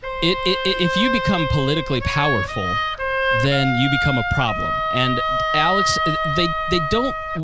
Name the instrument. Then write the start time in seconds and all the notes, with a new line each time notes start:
oboe
0.02 C5
2.00 C#5
2.47 D#5
2.98 C5
3.50 F5
4.47 D#5